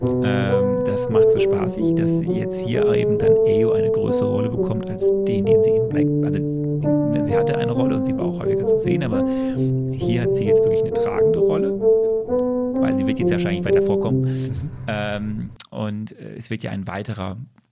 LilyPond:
\new Staff \with { instrumentName = "tuba" } { \time 4/4 \tempo 4 = 132 b,4 b4. a8 g8 fis8 | e4 fis4 gis4 a4~ | a4 b4 fis4 g4 | a4 d2 d'4 |
ais4 c'4 f8 g8 a8 f8 | c'4 c4 f8 g8 a4 | ais8 a8 g4 a4 b4 | c'4 f4 g4 c4 | }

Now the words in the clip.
Ähm, das macht so spaßig, dass jetzt hier eben dann Ayo eine größere Rolle bekommt als den, den sie in Black, also in, ne, sie hatte eine Rolle und sie war auch häufiger zu sehen, aber hier hat sie jetzt wirklich eine tragende Rolle, weil sie wird jetzt wahrscheinlich weiter vorkommen. Ähm, und äh, es wird ja ein weiterer,